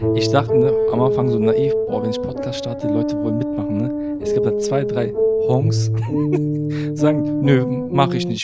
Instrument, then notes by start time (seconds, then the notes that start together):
tuba
0.00 A2
0.47 A3
0.94 G#3
1.41 A3
1.87 B3
2.35 C#4
2.80 D4
4.21 G#3
5.14 A3
5.59 A2
6.08 D3
6.99 D4
7.43 B3
7.90 F3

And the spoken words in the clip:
ich dachte ne, am Anfang so naiv, boah, wenn ich Podcast starte, Leute wollen mitmachen. Ne? Es gab da zwei, drei Honks, sagen, nö, mache ich nicht,